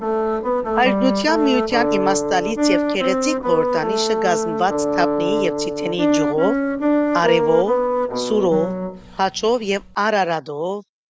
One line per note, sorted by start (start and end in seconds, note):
0.00 0.42 A3
0.42 0.63 B3
0.63 0.83 A3
0.83 1.26 G3
1.26 1.68 A3
1.70 2.55 D3
2.55 2.98 D4
2.99 3.41 C4
3.41 3.80 B3
3.80 4.65 A3
4.68 5.96 D3
5.97 6.36 D4
6.36 6.78 C#4
6.79 7.22 D4
7.22 7.64 A#3
7.66 8.08 B3
8.09 8.49 B2
8.49 8.92 F#3